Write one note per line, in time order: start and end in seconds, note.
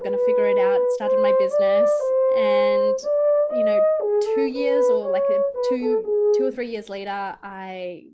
0.00 1.00 B4
1.00 1.50 C5
1.50 1.99 D5
1.99 3.00 C5
3.03 3.49 D5
3.49 4.00 D#5
4.00 4.25 G#4
4.25 4.50 A4
4.54 5.02 B4
5.02 5.52 C#5
5.54 5.79 B4
5.81 6.03 A4
6.03 6.54 G#4